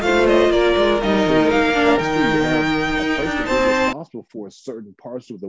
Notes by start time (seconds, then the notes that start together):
0.00 A3 F4 C5 F5
0.28 D#5
0.49 A#3 A#4 D5
0.76 G#3
1.01 G3 D#4 D#5
1.26 D#3
1.50 A#3 F5
1.74 D4
1.98 D#3 D#4 G5
2.96 D#4
3.25 D4
3.45 C4 C5 A5